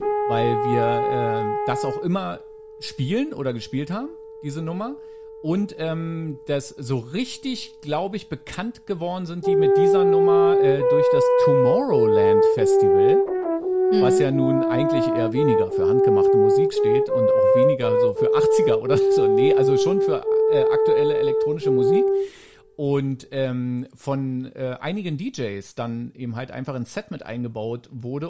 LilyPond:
\new Staff \with { instrumentName = "horn" } { \time 4/4 \tempo 4 = 86 gis'2. a'4~ | a'1~ | a'1~ | a'4. g'2 b'8~ |
b'4 a'4 g'4 fis'16 e'16 fis'8~ | fis'8 e'4. a'8 g'4. | gis'8 c''4 b'8 a'4 g'4~ | g'4 a'2 g'4 | }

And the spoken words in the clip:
weil wir äh, das auch immer spielen oder gespielt haben, diese Nummer. Und ähm, das so richtig, glaube ich, bekannt geworden sind die mit dieser Nummer äh, durch das Tomorrowland Festival, was ja nun eigentlich eher weniger für handgemachte Musik steht und auch weniger so für 80er oder so. Nee, also schon für äh, aktuelle elektronische Musik und ähm, von äh, einigen DJs dann eben halt einfach ein Set mit eingebaut wurde